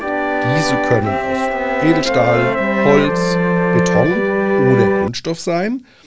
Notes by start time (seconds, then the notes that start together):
0.00 B3 D4 G4 D5
1.02 C4 E5
1.52 B3
2.05 A3 C5 F5
2.54 G3 E5
3.03 F3 A4 D5
4.08 G3 G4 B4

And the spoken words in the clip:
Diese können aus Edelstahl, Holz, Beton oder Kunststoff sein.